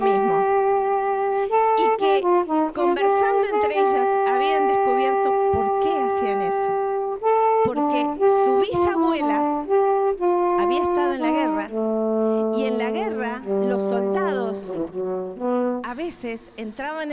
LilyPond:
\new Staff \with { instrumentName = "saxophone" } { \time 4/4 \tempo 4 = 121 g'2. a'4 | g'8 f'8 dis'8 f'8 g'4 gis'8 g'8~ | g'1~ | g'2~ g'8 a'4 d'8~ |
d'8 g'4 f'8 e'8 d'4 g'8~ | g'8 f'2 dis'4 a8~ | a2. g4~ | g4. fis16 e16 fis4 b4 | }